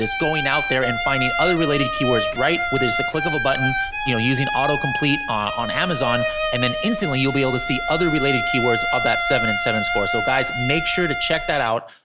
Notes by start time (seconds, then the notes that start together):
0.00 G5
0.81 F5
1.56 D#5
2.34 F5
3.14 G5
3.91 G#5
5.45 D#5
7.01 F5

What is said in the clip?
It's going out there and finding other related keywords right with just a click of a button, you know, using autocomplete on, on Amazon. And then instantly you'll be able to see other related keywords of that seven and seven score. So guys, make sure to check that out.